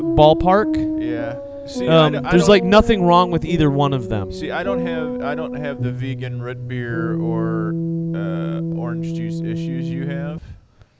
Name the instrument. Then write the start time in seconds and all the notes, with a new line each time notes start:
tuba
0.00 E4
0.58 D#4
1.16 C#4
1.74 B3
2.29 A#3
3.46 F#3
4.64 B3
5.78 B2
6.90 E3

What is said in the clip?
ballpark. Yeah. See, Um, d- there's like nothing wrong with either one of them. See, I don't have I don't have the vegan root beer or uh, orange juice issues you have.